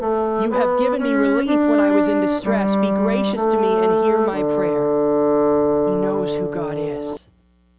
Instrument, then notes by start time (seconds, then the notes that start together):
bassoon
0.00 A3
0.50 B3
0.97 C#4
1.45 D4
2.44 G3
3.35 A3
4.31 D3